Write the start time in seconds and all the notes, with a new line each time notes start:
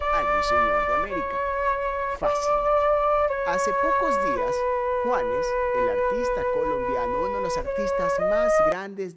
0.00 D5
1.09 C#5
2.21 D5
3.28 C#5
4.36 B4
7.64 C#5
8.18 D#5